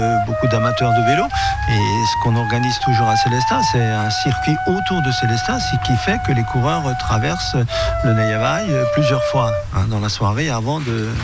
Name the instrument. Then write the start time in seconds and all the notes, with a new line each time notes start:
flute
0.00 F5
0.28 D#5
0.78 F5
1.30 G5
1.53 G#5
1.77 A#5
2.29 G#5
2.80 G5
3.27 A5
3.77 F#5
7.68 E5
8.66 D5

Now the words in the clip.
beaucoup d'amateurs de vélo. Et ce qu'on organise toujours à Célestat, c'est un circuit autour de Célestat, ce qui fait que les coureurs traversent le Neyavaï plusieurs fois hein, dans la soirée avant avant de,